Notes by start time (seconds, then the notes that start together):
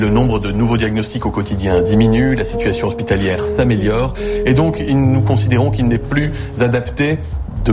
0.00 G#3
1.69 A3
2.51 A#3
3.33 G#3
3.76 F#3
4.16 G#3
5.03 G#2
5.84 C#3